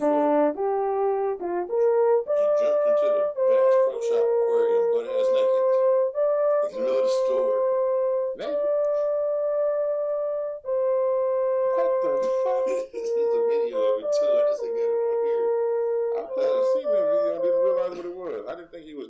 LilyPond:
\new Staff \with { instrumentName = "horn" } { \time 4/4 \tempo 4 = 107 d'4 g'4. f'8 ais'4 | d''2 c''4 ais'4~ | ais'4 c''2 d''4 | c''2. d''4~ |
d''2. c''4~ | c''2. ais'4~ | ais'8 c''8 d''4 ais'2~ | ais'4 c''4 d''4 c''4 | }